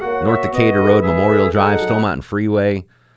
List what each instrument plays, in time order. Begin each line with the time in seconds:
0.00 tuba A#3, trombone F#4, horn C#5, trumpet F#5
0.27 trumpet E5
0.51 tuba B3, horn B4, trumpet D#5
0.79 tuba A3
1.01 tuba G#3, trombone G#4, trumpet E5
1.28 tuba A3
1.54 tuba G#3, trombone D#4, horn A4, trumpet F#5
1.78 tuba F#3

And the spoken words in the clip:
North Decatur Road, Memorial Drive, Stone Mountain Freeway,